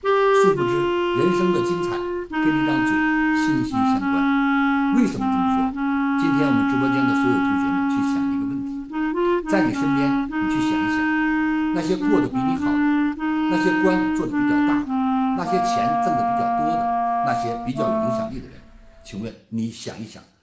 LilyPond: \new Staff \with { instrumentName = "clarinet" } { \time 4/4 \tempo 4 = 105 g'4 f'2. | dis'2~ dis'8 c'8 cis'4~ | cis'4 c'4 cis'2~ | cis'2.~ cis'8 dis'8 |
f'8 dis'8 cis'4 dis'2~ | dis'4 d'8 c'8 d'4 dis'4~ | dis'4 d'4 c'4 ais4~ | ais2. a4 | }